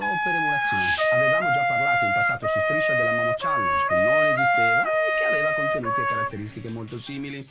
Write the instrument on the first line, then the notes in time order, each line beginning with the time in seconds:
trumpet
0.00 G#5
0.97 D#5
1.41 F5
2.41 D#5
3.40 C#5
3.88 D#5
4.37 F5
4.84 D#5
5.83 C#5